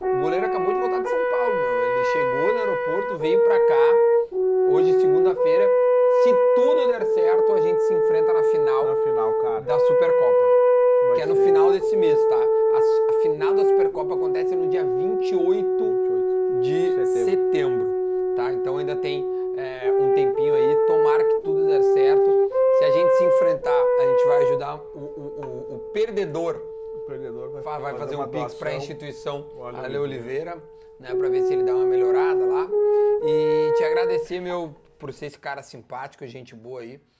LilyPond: \new Staff \with { instrumentName = "horn" } { \time 4/4 \tempo 4 = 56 fis'4 b'2 ais'4 | fis'4 b'4. a'4.~ | a'4 b'4. g'8 a'4~ | a'8 g'8 fis'2.~ |
fis'2~ fis'8 g'8 a'4 | g'4 c''4 b'4 a'4~ | a'1~ | a'4 fis'4. gis'8 ais'4 | }